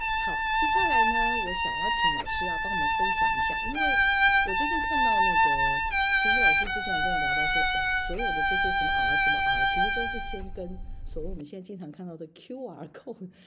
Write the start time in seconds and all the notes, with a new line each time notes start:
0.00 A5
1.46 A#5
2.25 A5
3.74 G5
4.47 A5
5.91 G5
6.66 F#5
8.18 G5